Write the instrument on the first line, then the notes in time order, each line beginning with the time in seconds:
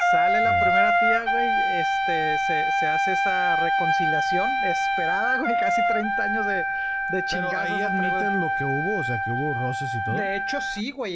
trumpet
0.00 F5
1.25 G5
5.43 F5
6.02 G5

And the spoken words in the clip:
Sale la primera tía, güey. Este, se, se hace esa reconciliación esperada, güey. Casi 30 años de, de Pero chingazos. ahí entre, güey. admiten lo que hubo, o sea, que hubo roces y todo. De hecho, sí, güey.